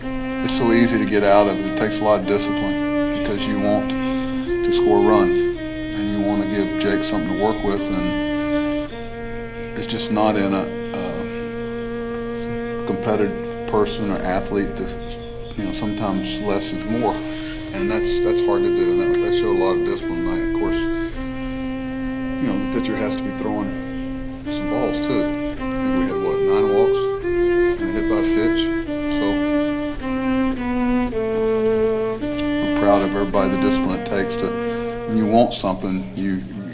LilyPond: \new Staff \with { instrumentName = "viola" } { \time 4/4 \tempo 4 = 54 c'4 dis'4 d'4 c'4 | f'4 dis'2 d'4 | ais1~ | ais2 dis'2 |
f'2 e'4 c'4~ | c'2 d'4 c'8 g'8~ | g'8 f'8 e'4 d'4 c'8 b8 | a4 d'4 c'8 ais4. | }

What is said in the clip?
it's so easy to get out of it. It takes a lot of discipline because you want to score runs and you want to give Jake something to work with, and it's just not in a, a competitive person or athlete to, you know, sometimes less is more, and that's that's hard to do, and that, that showed a lot of discipline tonight. Of course, you know, the pitcher has to be throwing some balls too. I think we had what nine walks and a hit by pitch, so you know, we're proud of everybody the discipline it takes to. When you want something, you